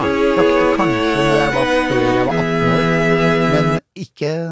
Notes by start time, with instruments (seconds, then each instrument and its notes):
0.00 cello C#4, viola E4, violin G#4 C#5
0.37 cello B3
0.76 cello A3, violin C#5 F#5
1.51 cello B3, viola D#4, violin B4
1.89 violin F#4
2.29 cello E3, viola B3, violin G#4 E5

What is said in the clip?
Jeg kanskje da jeg var før jeg var 18 år, men ikke,